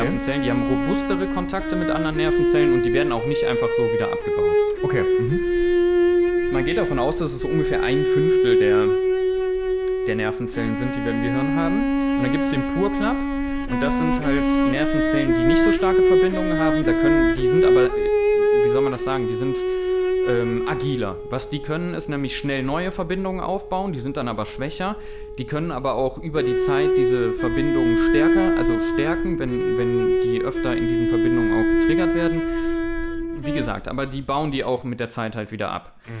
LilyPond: \new Staff \with { instrumentName = "viola" } { \time 4/4 \tempo 4 = 57 cis'4. dis'8 f'4 ais'4 | gis'8 fis'8 f'2 fis'4~ | fis'2 cis'2~ | cis'4 b8 cis'8 dis'8 e'8 fis'8 dis'8 |
e'8 fis'8 gis'4 fis'2 | gis'1~ | gis'4 fis'4 e'2 | fis'4 e'2~ e'8. d'16 | }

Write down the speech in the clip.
Nervenzellen. Die haben robustere Kontakte mit anderen Nervenzellen und die werden auch nicht einfach so wieder abgebaut. Okay. Mhm. Man geht davon aus, dass es so ungefähr ein Fünftel der, der Nervenzellen sind, die wir im Gehirn haben. Und dann gibt es den Purklapp. Und das sind halt Nervenzellen, die nicht so starke Verbindungen haben. Da können, die sind aber, äh, wie soll man das sagen, die sind ähm, agiler. Was die können, ist nämlich schnell neue Verbindungen aufbauen, die sind dann aber schwächer. Die können aber auch über die Zeit diese Verbindungen stärker, also stärken, wenn, wenn die öfter in diesen Verbindungen auch getriggert werden. Wie gesagt, aber die bauen die auch mit der Zeit halt wieder ab.